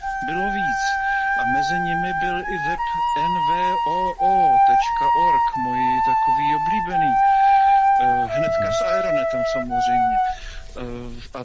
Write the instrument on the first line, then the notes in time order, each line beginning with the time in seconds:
flute
0.00 G5
2.41 G#5
2.77 A#5
4.17 G5
4.82 A#5
5.51 A5
6.89 G5
8.27 E5
9.67 F#5